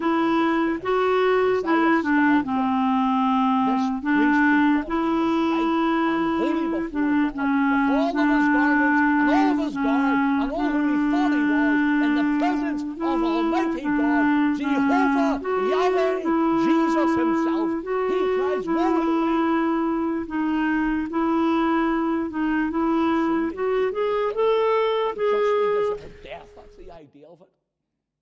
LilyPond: \new Staff \with { instrumentName = "clarinet" } { \time 4/4 \tempo 4 = 74 e'4 fis'4 e'8 d'8 c'4~ | c'4 d'4 e'2~ | e'8 d'8 cis'4 d'2 | cis'4 d'2. |
e'4 d'4 cis'4 fis'4 | e'2 fis'4 e'4~ | e'4 dis'4 e'4. dis'8 | e'4 fis'8 gis'8 a'4 gis'4 | }